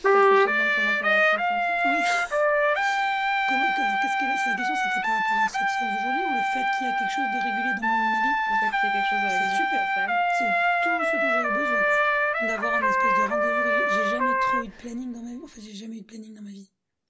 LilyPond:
\new Staff \with { instrumentName = "trumpet" } { \time 4/4 \tempo 4 = 131 g'4 d''4~ d''16 dis''8. f''4~ | f''4 d''4 g''2~ | g''2 fis''4 a''4 | g''1~ |
g''4 a''2 g''4~ | g''2 f''2 | e''4 d''2 e''8 d''8 | c''4 d''2 c''4 | }